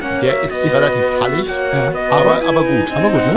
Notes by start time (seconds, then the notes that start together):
0.00 A#3 C#4 C#5 F#5
0.26 F#4 E5
0.49 B3 B4 D#5
1.22 E5
1.47 A#3 C#5 F#5
1.91 B3 B4 D#5
2.40 E4 G#5
2.64 D#4
2.89 C4 D#4 D#5
3.13 F#5